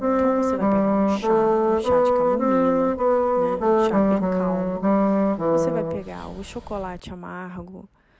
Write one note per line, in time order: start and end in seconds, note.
0.00 0.59 C4
0.59 1.19 G3
1.21 1.81 A3
1.82 2.38 B3
2.38 2.96 C4
2.96 3.56 B3
3.60 3.90 A3
3.91 4.20 G3
4.20 4.80 F#3
4.81 5.37 G3
5.37 5.97 E3